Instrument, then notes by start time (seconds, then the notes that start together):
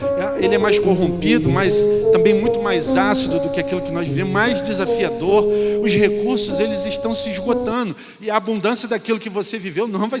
tuba
0.00 C#4
0.42 A#3
0.59 G#3
0.83 F#3
1.02 F3
1.20 D#3
1.44 C#3
1.63 G#3
2.02 A3
2.43 A#3
2.85 C4
3.27 C#4
4.06 C#3
4.44 C#4
4.85 A#3
5.26 G#3
6.49 C#4
7.48 B3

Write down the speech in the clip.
é, ele é mais corrompido, mas também muito mais ácido do que aquilo que nós vemos, mais desafiador. Os recursos eles estão se esgotando e a abundância daquilo que você viveu não vai